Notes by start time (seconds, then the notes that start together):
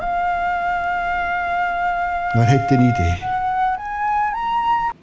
0.00 F5
3.19 F#5
3.77 G#5
4.33 A#5